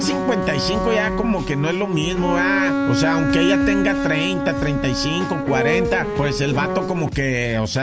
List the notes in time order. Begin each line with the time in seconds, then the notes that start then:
0.00 F#3
2.19 C#4
5.47 A#3
6.01 G#3
6.56 F#3